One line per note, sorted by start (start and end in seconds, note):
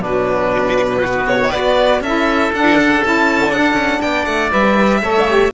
0.00 1.50 B2
0.00 1.02 F#3
0.00 1.00 D4
0.00 1.26 B4
1.00 1.52 B3
1.00 1.50 F#4
1.26 1.50 C#5
1.50 2.00 B3
1.50 2.02 F#4
1.50 2.01 B4
1.50 2.00 D5
2.00 2.50 C#4
2.00 2.53 E4
2.00 4.01 A4
2.00 2.52 E5
2.52 3.02 D4
2.52 3.03 D4
2.52 3.03 F#5
3.03 3.49 C#4
3.03 3.52 E4
3.03 3.51 A5
3.49 3.73 D4
3.49 4.50 D4
3.49 4.01 F#5
3.73 3.98 C#4
4.01 4.26 B3
4.01 5.01 D5
4.01 4.25 G5
4.25 4.51 A3
4.25 4.50 F#5
4.50 5.02 G3
4.50 5.00 B4
4.50 5.51 E5
5.02 5.51 A3
5.02 5.27 A4
5.02 5.51 C#5
5.28 5.51 G4